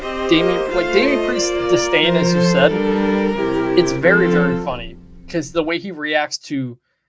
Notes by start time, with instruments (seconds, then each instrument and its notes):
0.00 cello C4, viola G4, violin C5 D#5
0.33 cello A#3
0.67 cello A3, viola F4, violin F5
1.06 violin D#5
1.35 cello A#3, violin D5
1.71 violin A#4
2.02 cello F3, violin C5
2.34 violin A4
2.54 viola D#4
2.68 cello G3, viola D4, violin A#4
3.34 cello C3, viola E4, violin G4
4.01 cello F3, viola C4, violin F4 A4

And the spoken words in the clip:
Damian, like Damian Priest disdain, as you said. It's very, very funny because the way he reacts to